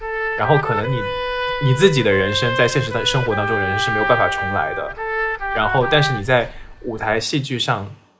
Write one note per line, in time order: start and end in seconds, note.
0.00 0.41 A4
0.42 0.63 G4
0.63 0.82 A4
0.82 2.06 B4
2.10 2.90 C5
2.90 3.29 B4
3.29 4.94 G4
4.96 5.38 A4
5.39 5.60 G4
5.60 5.80 F#4
5.81 6.22 G4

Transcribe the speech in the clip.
然后可能你你自己的人生在现实的生活当中，人生是没有办法重来的。然后，但是你在舞台戏剧上